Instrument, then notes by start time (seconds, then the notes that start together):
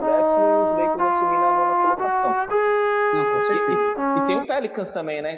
trombone
0.00 D#4
0.98 F4
1.99 F#4
2.50 G#4
3.96 C#4